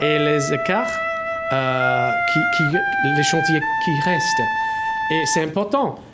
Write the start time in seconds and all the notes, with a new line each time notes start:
0.00 E5
1.79 F5
2.72 G5
3.60 A5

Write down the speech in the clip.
et les écarts, euh, qui, qui- les chantiers qui restent. Et c'est important.